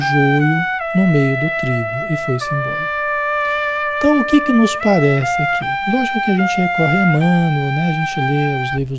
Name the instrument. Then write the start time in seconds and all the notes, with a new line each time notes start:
trumpet
0.00 G5
0.40 F#5
0.80 E5
2.40 D5
4.80 E5
5.21 F5
5.61 G5
6.38 F5
7.20 G5